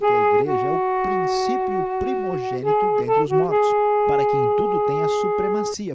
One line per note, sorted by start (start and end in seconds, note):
0.01 0.43 G#4
0.43 2.61 F#4
2.61 3.05 G#4
3.05 3.26 A4
3.26 3.48 F#4
3.48 5.74 G#4